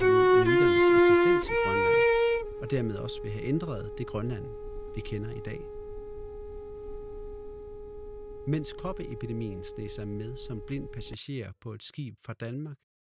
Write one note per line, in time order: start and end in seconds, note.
0.00 0.45 F#4
0.45 1.42 F4
1.47 2.41 A#4
2.41 11.12 G#4